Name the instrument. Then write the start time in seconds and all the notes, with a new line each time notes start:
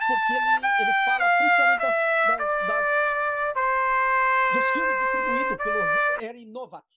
trumpet
0.00 A5
0.62 G5
1.19 F5
1.79 E5
2.39 D5
3.55 C5
5.58 D5